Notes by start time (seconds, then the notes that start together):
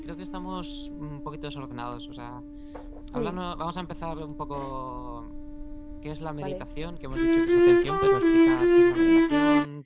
0.00 D4
7.15 E4
7.47 F4
7.88 G4
8.21 E4
8.58 F4
8.95 E4
9.30 D4